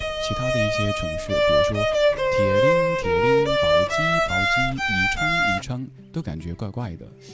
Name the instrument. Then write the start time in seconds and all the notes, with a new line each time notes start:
violin
0.00 D#5
1.29 D5
1.74 D#5
1.93 D5
2.17 C5
3.02 A#4
3.45 D5
3.90 E5
4.28 F5
4.77 G5
5.16 F5